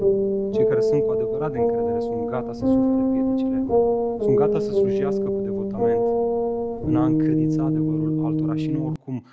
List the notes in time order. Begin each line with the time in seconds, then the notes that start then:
0.00 G3
0.52 A3
1.55 A#3
2.61 C4
3.69 A#3
4.19 G#3
4.71 G3
5.78 A#3
6.83 D#3